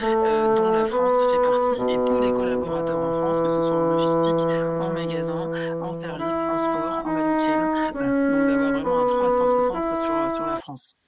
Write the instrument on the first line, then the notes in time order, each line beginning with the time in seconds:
bassoon
0.00 A3
0.90 B3
1.76 B2
2.64 E3
6.18 E4
7.04 D#4
7.93 C#4
8.83 B3
9.73 E4